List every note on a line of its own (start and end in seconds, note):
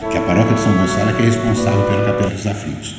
0.00 0.77 A3
0.00 0.76 E4
0.00 1.55 C#5
0.00 1.54 E5
0.76 1.54 F#3
0.76 2.29 F#4
1.54 2.29 B3
1.54 2.29 B4
1.54 2.29 D5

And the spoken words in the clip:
que a paróquia de São Gonçalo é que é responsável pela Capela dos Aflitos.